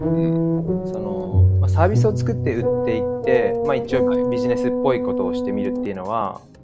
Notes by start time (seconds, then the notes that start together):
0.00 E3
0.66 F#3
1.31 F#2
1.92 B2
2.61 B3
3.23 A#3
3.90 B3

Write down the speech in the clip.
うん、その、まあ、サービスを作って売っていって、まあ、一応はい。ビジネスっぽいことをしてみるっていうのは、